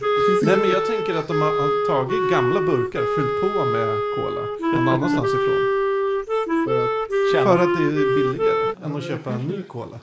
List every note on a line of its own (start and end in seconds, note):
0.01 0.42 G#4
0.42 1.25 A4
1.28 2.05 G#4
2.05 2.89 F#4
2.93 4.59 G#4
4.59 4.99 E4
4.99 5.20 D4
5.20 6.24 G4
6.26 6.46 A4
6.46 6.66 E4
6.66 7.08 A4
7.08 7.50 G4
7.50 7.92 F4
7.93 8.34 G4
8.35 8.74 A4